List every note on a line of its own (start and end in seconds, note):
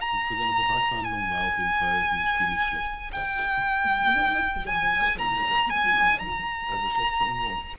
0.00 1.03 A#5
1.03 3.10 G#5
3.12 4.65 G5
4.65 5.17 G#5
5.18 5.69 A#5
5.69 6.19 G#5
6.19 7.74 A#5